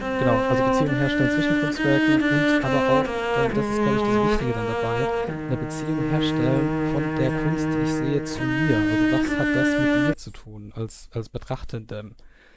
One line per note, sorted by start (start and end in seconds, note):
0.00 0.87 C4
0.87 1.75 D4
1.76 2.20 D#4
2.20 2.62 D4
2.62 3.05 C4
3.05 3.49 A#3
3.52 4.40 G#3
4.40 5.27 A#3
5.27 8.36 D#3
8.37 9.25 D#4
9.26 10.14 D4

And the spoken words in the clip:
Genau, also Beziehungen herstellen zwischen Kunstwerken und aber auch, dann, das ist glaube ich das Wichtige dann dabei, eine Beziehung herstellen von der Kunst, die ich sehe, zu mir. Also was hat das mit mir zu tun als, als Betrachtendem?